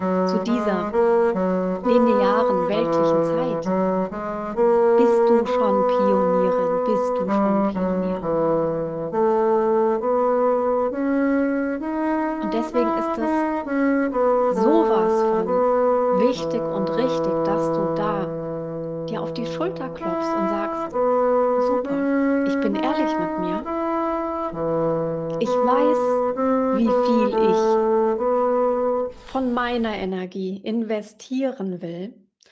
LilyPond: \new Staff \with { instrumentName = "bassoon" } { \time 4/4 \tempo 4 = 66 fis8 gis8 ais8 fis8 b4 e4 | fis8 gis8 ais4 b2 | g8 fis8 e4 a4 b4 | cis'4 dis'4 e'8 dis'8 cis'8 b8 |
a4 b4 e2~ | e2 e'4 b4 | cis'4 dis'4 e'4 e4 | b4 c'8 b8 a4 b4 | }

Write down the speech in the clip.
zu dieser linearen weltlichen Zeit. Bist du schon Pionierin, bist du schon Pionier. Und deswegen ist es sowas von wichtig und richtig, dass du da dir auf die Schulter klopfst und sagst, super, ich bin ehrlich mit mir. Ich weiß, wie viel ich von meiner Energie investieren will,